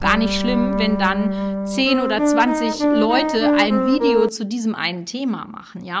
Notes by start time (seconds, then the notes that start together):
0.01 G3
1.84 C4
2.17 D4
2.44 D#4
2.78 D4
3.08 D#4
3.39 D4
3.68 C4
3.98 A#3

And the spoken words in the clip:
gar nicht schlimm, wenn dann 10 oder 20 Leute ein Video zu diesem einen Thema machen, ja?